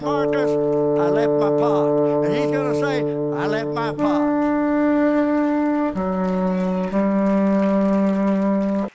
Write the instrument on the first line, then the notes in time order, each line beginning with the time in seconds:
bassoon
0.00 D3
3.96 D4
5.94 F#3
6.90 G3